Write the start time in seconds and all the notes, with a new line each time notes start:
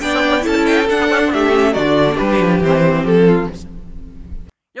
0.00 B3 D4 D5 G5
0.41 C#4 E4 A4 A5
0.66 G5
0.89 D4 F#5
1.32 A3 G4 E5
1.53 C#4
1.73 D3 D4 F#4 D5
2.14 G3 G4 B4
2.39 F3
2.60 E3 C4 C5
3.03 F3 A4
3.26 F4